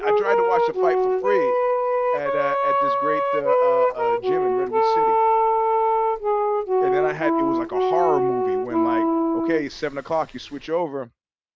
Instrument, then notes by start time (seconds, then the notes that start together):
saxophone
0.00 G#4
0.23 A#4
0.72 F#4
1.21 B4
2.22 C#5
3.43 B4
3.96 A#4
4.19 F#4
4.69 A4
6.19 G#4
6.63 F#4
7.17 E4
7.68 F#4
8.67 E4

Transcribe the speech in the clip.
I tried to watch the fight for free at uh, at this great uh, uh, uh gym in Redwood City and then I had it was like a horror movie when like okay seven o'clock you switch over,